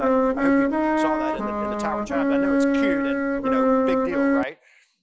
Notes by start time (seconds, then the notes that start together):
0.00 C4
0.35 C#4
0.70 D#4
1.38 G#3
2.08 C#4
3.42 C4
4.09 C#4